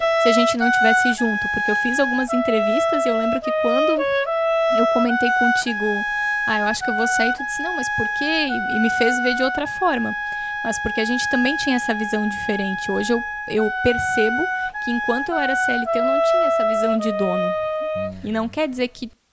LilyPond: \new Staff \with { instrumentName = "clarinet" } { \time 4/4 \tempo 4 = 106 e''4 fis''4 gis''2 | e''2 dis''4 cis''8 e''8~ | e''4 fis''4 gis''2 | fis''4 gis''2 fis''4~ |
fis''4 gis''2.~ | gis''1 | fis''2 gis''4 fis''4 | e''2 dis''2 | }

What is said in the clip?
se a gente não tivesse junto, porque eu fiz algumas entrevistas e eu lembro que quando eu comentei contigo, ah, eu acho que eu vou sair, tu disse, não, mas por quê? E, e me fez ver de outra forma. Mas porque a gente também tinha essa visão diferente. Hoje eu, eu percebo que enquanto eu era CLT, eu não tinha essa visão de dono. E não quer dizer que